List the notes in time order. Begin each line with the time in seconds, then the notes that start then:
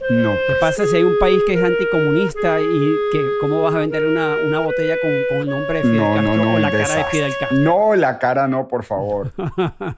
0.00 C5
0.77 G#4
1.52 A#4
2.33 G#4
3.89 A#4
4.66 B4
5.46 C#5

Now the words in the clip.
No. ¿Qué pues. pasa si hay un país que es anticomunista y que cómo vas a vender una, una botella con, con el nombre de Fidel No, Castro no, no. o la cara de. Fidel Castro? No, la cara no, por favor.